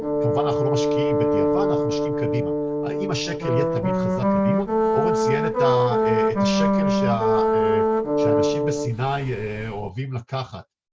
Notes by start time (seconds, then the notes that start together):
0.00 D3
3.40 E3
3.81 F#3
4.20 G3
4.66 A3
5.52 B3
5.88 A3
6.34 G3
7.18 A3
8.03 D3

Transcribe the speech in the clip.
כמובן אנחנו לא משקיעים בדיעבד, אנחנו משקיעים קדימה. אם השקל יהיה תמיד חזק קדימה, אורן ציין את, ה, את השקל שה, שאנשים בסיני אה, אוהבים לקחת.